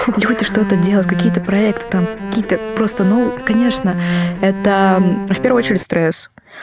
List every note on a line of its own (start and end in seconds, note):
0.02 0.21 A#3
0.21 0.45 A3
0.48 0.96 G3
0.97 1.45 F3
1.46 1.93 A#3
1.93 2.17 A3
2.18 2.42 G3
2.44 2.91 A3
2.91 3.39 B3
3.39 3.86 C4
3.86 4.34 F3
4.37 5.30 G3
5.30 5.78 C3